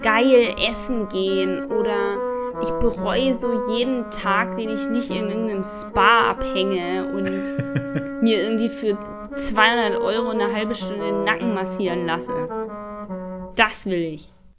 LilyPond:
\new Staff \with { instrumentName = "bassoon" } { \time 4/4 \tempo 4 = 142 cis'4 gis2 cis'4 | ais4 b4 e4 fis4 | b4 gis4 fis4 cis'4 | fis4 gis4 ais4 c'4 |
cis'1~ | cis'4 gis4 cis'8 b8 ais4 | b8 ais8 gis8 fis8 e4 fis4 | b,4 b8 a8 gis4 fis4 | }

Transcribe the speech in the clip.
geil essen gehen oder ich bereue so jeden Tag, den ich nicht in irgendeinem Spa abhänge und mir irgendwie für 200 Euro eine halbe Stunde den Nacken massieren lasse. Das will ich.